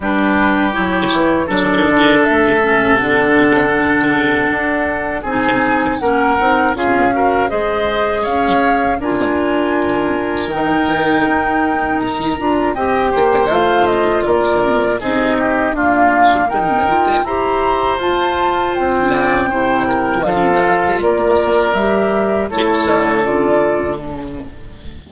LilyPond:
<<
  \new Staff \with { instrumentName = "flute" } { \time 4/4 \tempo 4 = 80 b'4 cis''4 d''4 e''4 | fis''2. gis''4 | fis''4 f''4 dis''4 f''4 | gis''2 g''2 |
ais''4 g''4 f''8 dis''8 d''4 | dis''4 f''4 g''4 ais''4 | a''4 g''2 f''4 | d''4 e''4 cis''4 d''4 | }
  \new Staff \with { instrumentName = "oboe" } { \time 4/4 g'2 a'2~ | a'2. gis'4 | ais'4 gis'8 ais'8 c''4 cis''4 | ais'1~ |
ais'4 dis''8 c''4. ais'4 | gis'8 g'8 f'4 ais'4 c''4~ | c''4. d''8 c''8 ais'8 a'4 | ais'2 a'2 | }
  \new Staff \with { instrumentName = "clarinet" } { \time 4/4 d'4 e'4 d'4. cis'8 | d'2. dis'4 | cis'8 dis'8 f'8 fis'8 gis'2 | f'2 dis'2~ |
dis'8 f'8 g'4 f'2 | dis'4 ais4 dis'8 f'8 g'4 | f'2 e'4 f'4~ | f'4 g'4 e'4 f'4 | }
  \new Staff \with { instrumentName = "bassoon" } { \time 4/4 g4 fis8 e8 fis8 d8 a4 | d2 d'4 c'4 | ais8 c'8 cis'4 gis4 cis'4 | d'2 dis'2~ |
dis'8 d'8 c'8 ais8 a4 ais4 | c'4 d'4 dis'4 e'4 | f'4 c'4 c4 f4 | ais4 g4 a4 d4 | }
>>